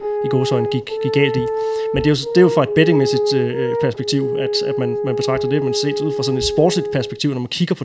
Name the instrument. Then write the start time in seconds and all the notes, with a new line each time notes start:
horn
0.00 G#4
0.88 A4
2.22 A#4
2.63 G#4
3.50 A#4
3.94 G#4